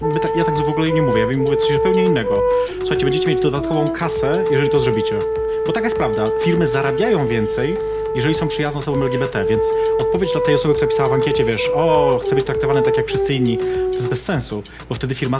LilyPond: \new Staff \with { instrumentName = "horn" } { \time 4/4 \tempo 4 = 135 a'2 b'4 a'4~ | a'4 b'4 fis'2 | e'4 a'2.~ | a'1~ |
a'1 | b'4 a'2 b'4 | a'2 b'4. g'8 | a'4. g'8 fis'2 | }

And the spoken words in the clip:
Tak- Ja tak w ogóle nie mówię, ja im mówię coś zupełnie innego. Słuchajcie, będziecie mieć dodatkową kasę, jeżeli to zrobicie. Bo taka jest prawda, firmy zarabiają więcej, jeżeli są przyjazne osobom LGBT, więc odpowiedź dla tej osoby, która pisała w ankiecie, wiesz, o, chcę być traktowany tak jak wszyscy inni, to jest bez sensu, bo wtedy firma